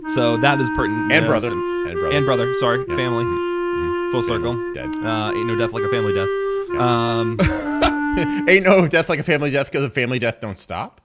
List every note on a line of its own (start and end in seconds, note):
0.00 1.42 D#4
1.42 1.90 F4
1.92 2.86 G4
2.86 4.76 F4
4.77 5.23 D#4
5.23 5.71 F4
5.73 6.66 G4
6.66 7.35 F4
7.35 7.59 D#4
7.61 8.56 D4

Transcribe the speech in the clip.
So that is pertinent. And uh, brother. sim- And brother. and brother. Sorry, family. Full Family. circle. Dead. Uh, ain't no death like a family death. Um, Ain't no death like a family death because a family death don't stop.